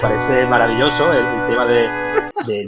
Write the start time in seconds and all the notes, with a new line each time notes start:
0.00 B2 D4 F#4 B4
1.15 B3
1.74 G#4